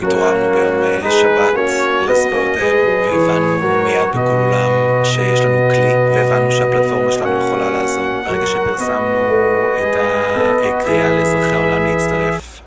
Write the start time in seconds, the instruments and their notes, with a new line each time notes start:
0.00 tuba F#3, trombone A#3, horn C#4, trumpet F#4
1.00 tuba G#3, trombone D#4, horn G#4, trumpet B4
1.54 tuba A#3, trombone C#4, horn F#4, trumpet C#5
2.06 trombone B3, tuba B3, trumpet D#5
2.32 tuba A#3, trombone C#4
2.59 tuba G#3, trombone G#4, horn B4
2.84 tuba F#3
3.10 tuba E3, trumpet C#5
3.60 tuba F#3, trombone F#4, horn A#4
4.13 tuba B2, horn B4, trumpet D#5
5.14 trombone B3, horn F#4
6.73 tuba B3
7.23 tuba A#3, trombone C#4, trumpet F#5
8.26 tuba F#3, trombone F#4, horn A#4
8.78 tuba B3, horn B4, trumpet D#5
9.27 tuba A3
9.81 tuba G#3, trombone G#4
10.34 tuba B3, trombone A4
10.62 trombone F#4
10.84 tuba E3, trombone G#4, trumpet E5